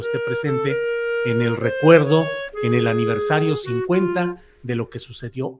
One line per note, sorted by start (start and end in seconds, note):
0.00 0.45 A#4
0.45 0.67 A4
0.67 1.59 A#4
1.60 2.04 C5
2.04 2.50 C#5
2.53 3.63 G#4
3.63 3.86 F#4
3.88 4.34 F4